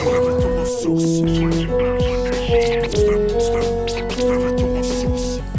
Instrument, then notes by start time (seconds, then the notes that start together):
tuba
0.01 B3
0.83 E3
1.68 B3
2.48 A#3
2.92 G#3
3.32 A#3
4.16 B3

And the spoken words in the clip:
Un retour aux sources. Soit tu parles, soit t'agis. C'est un, c'est un, c'est un retour aux sources.